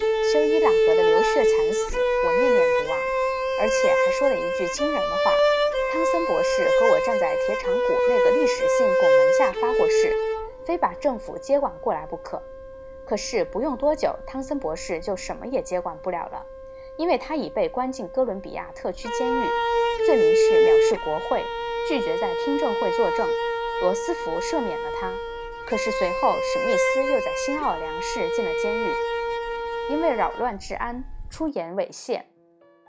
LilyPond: \new Staff \with { instrumentName = "violin" } { \time 4/4 \tempo 4 = 63 a'2 b'4 c''4~ | c''4 d''4 c''2 | b'4 c''4 a'4 c''4~ | c''1~ |
c''1 | ais'4 a'4 ais'2~ | ais'2. c''4~ | c''4 ais'2. | }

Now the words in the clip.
修伊朗格的流血惨死，我念念不忘，而且还说了一句惊人的话：汤森博士和我站在铁厂谷那个历史性拱门下发过誓，非把政府接管过来不可。可是不用多久，汤森博士就什么也接管不了了，因为他已被关进哥伦比亚特区监狱，罪名是藐视国会，拒绝在听证会作证。罗斯福赦免了他，可是随后史密斯又在新奥尔良市进了监狱。因为扰乱治安，出言猥亵。